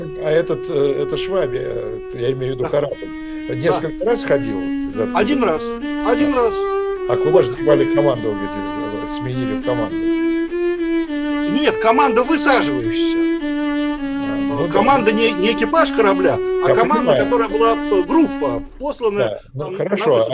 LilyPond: \new Staff \with { instrumentName = "viola" } { \time 4/4 \tempo 4 = 103 fis'1~ | fis'4 dis'2 cis'4~ | cis'8 b4 ais8 d'4 g'4 | fis'4 e'4 d'2 |
c'8 d'8 e'4 f'8 e'8 d'4 | a'4 d'4 e'4 d'4 | cis'4 d'2 cis'4 | fis'4 b8 cis'8 d'4 cis'4 | }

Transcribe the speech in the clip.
а, а этот, э, это Шваби, я имею в виду корабль, несколько да. раз ходил? Один раз, один а. раз. А куда вот. же девали команду, сменили в команду? Нет, команда высаживающаяся. А, ну, команда да. не, не экипаж корабля, а Я команда, понимаю. которая была э, группа, посланная. Да. Ну, там, хорошо, на...